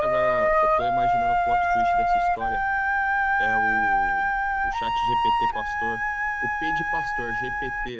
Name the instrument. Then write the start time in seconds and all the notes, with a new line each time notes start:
flute
0.00 D#5
0.79 F5
2.39 G5
4.72 A#5
5.52 G#5